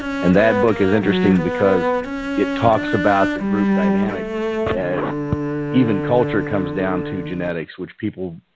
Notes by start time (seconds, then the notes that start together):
0.00 C#4
0.34 B3
0.69 A#3
1.02 F#3
1.36 B3
2.04 C#4
2.73 D4
3.39 G3
4.12 A3
4.78 D3